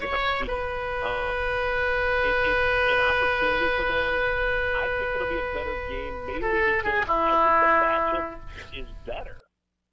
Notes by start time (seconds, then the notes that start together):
0.00 C#5
0.47 B4
6.41 A4
6.83 G#4
7.07 E4